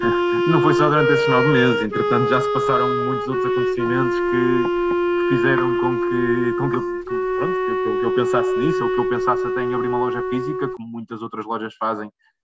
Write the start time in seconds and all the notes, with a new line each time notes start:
0.00 F4
0.92 A#4
1.90 G#4
3.29 F#4
3.76 F4
7.05 F#4